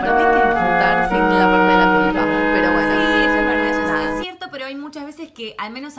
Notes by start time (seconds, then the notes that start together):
0.00 D#3 A#3 F#4 F#5
0.54 F3 G#4
1.09 F#3 D#4 A#4
2.13 G#3 G#4 B4